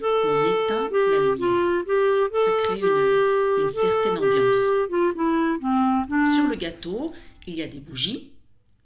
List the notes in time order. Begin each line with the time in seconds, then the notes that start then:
0.00 A4
0.90 G4
1.37 F4
1.85 G4
2.30 A4
2.79 G4
3.73 A4
4.18 G4
4.89 F4
5.14 E4
5.59 C4
6.07 D4